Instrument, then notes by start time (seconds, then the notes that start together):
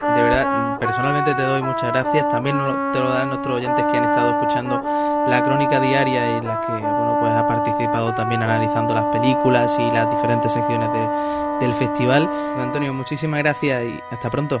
trombone
0.01 D4
0.39 C#4
0.83 F#4
1.62 E4
2.02 D4
2.43 C#4
3.64 D4
4.64 C#4
4.83 D4
6.45 E4
6.81 D4
8.05 F#4
8.47 D4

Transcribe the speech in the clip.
De verdad, personalmente te doy muchas gracias. También te lo darán nuestros oyentes que han estado escuchando la crónica diaria y en la que, bueno, pues ha participado también analizando las películas y las diferentes secciones del festival. José Antonio, muchísimas gracias y hasta pronto.